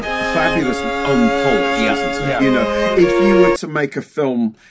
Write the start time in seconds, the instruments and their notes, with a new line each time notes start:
0.00 cello C4, viola G#4, violin D#5 G#5
0.61 cello C#4, violin C#5 F5
2.38 cello G#3, violin C5 D#5
2.85 viola F#4
2.99 cello A#3, viola F4, violin A#4 C#5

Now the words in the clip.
fabulously unpolished, Yeah. isn't it? Yeah. You know, if you were to make a film